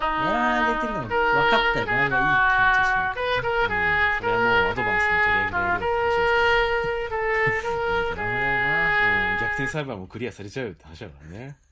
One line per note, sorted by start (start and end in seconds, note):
0.00 1.05 D#4
1.10 1.86 A#4
1.86 2.10 G#4
2.10 3.15 F#4
3.15 3.42 B4
3.42 3.68 A#4
3.68 4.21 G#4
4.22 4.75 A#4
4.76 5.52 G#4
5.52 5.78 F4
5.80 7.10 A#4
7.10 7.63 A4
7.63 8.15 A#4
8.16 9.73 G#4